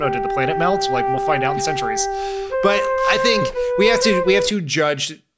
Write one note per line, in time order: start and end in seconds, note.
0.00 2.50 G4
2.50 3.51 C5
3.53 4.01 B4
4.01 4.23 C5
4.23 4.48 B4